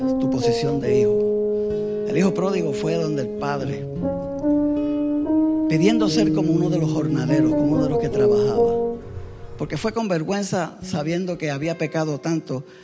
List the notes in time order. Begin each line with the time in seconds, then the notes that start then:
0.00 C4
0.40 A#3
0.83 G#3
3.59 C#3
4.02 C#4
4.41 D4
5.25 D#4
6.06 D#3
7.28 D#4
7.50 D4
7.74 C4
7.91 A#3
8.12 G#3
8.54 A#3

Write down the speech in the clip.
tu posición de hijo. El hijo pródigo fue donde el padre, pidiendo ser como uno de los jornaleros, como uno de los que trabajaba porque fue con vergüenza sabiendo que había pecado tanto